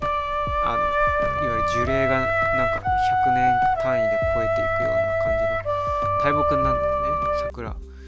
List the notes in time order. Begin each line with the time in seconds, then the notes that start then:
0.00 D5
1.85 E5
2.82 F#5
3.75 E5
5.63 D5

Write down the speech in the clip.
あのいわゆる樹齢がなんか100年単位で超えていくような感じの 大木なんだよね。桜